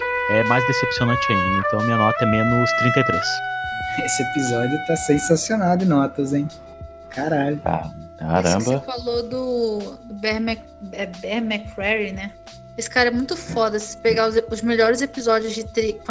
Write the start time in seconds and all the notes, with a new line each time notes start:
0.00 B4
1.07 C#5
1.62 D5
2.16 E5
3.21 F#5
5.34 E5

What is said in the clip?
é mais decepcionante ainda. Então minha nota é menos 33. Esse episódio tá sensacional de notas, hein? Caralho. Ah, caramba. Você falou do, Bear, Mac, é Bear McCrary, né? Esse cara é muito foda. Se pegar os, os melhores episódios de tri, com